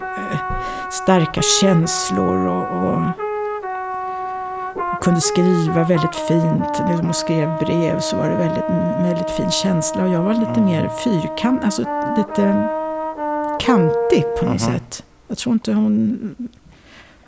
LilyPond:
\new Staff \with { instrumentName = "trombone" } { \time 4/4 \tempo 4 = 132 fis'2. gis'4 | fis'2. gis'4 | fis'2~ fis'8 f'8 fis'8 gis'8~ | gis'8 fis'8 f'8 dis'4 d'4 dis'8~ |
dis'1~ | dis'1~ | dis'2 d'4 dis'4~ | dis'4 d'4 ais2 | }